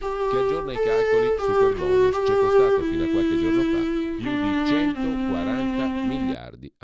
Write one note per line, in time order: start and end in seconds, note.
0.01 0.72 G4
0.74 1.38 A4
1.38 1.73 G4
1.78 2.12 F#4
2.12 2.80 G4
2.80 4.21 E4
4.24 4.94 D4
4.94 6.35 C4